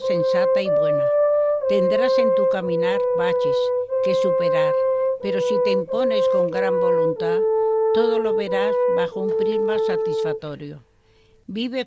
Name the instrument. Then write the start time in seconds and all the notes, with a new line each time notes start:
horn
0.00 C5
0.65 D5
1.61 C5
2.59 B4
3.88 C5
5.20 B4
5.88 C5
6.51 B4
7.16 A4
8.46 B4
9.12 A4